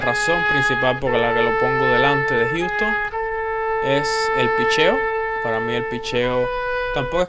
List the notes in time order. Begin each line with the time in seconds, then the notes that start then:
0.00 G#4
1.06 A4
2.59 G#4
3.11 A4
6.21 B4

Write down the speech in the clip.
razón principal por la que lo pongo delante de Houston es el picheo. Para mí, el picheo Tampoco es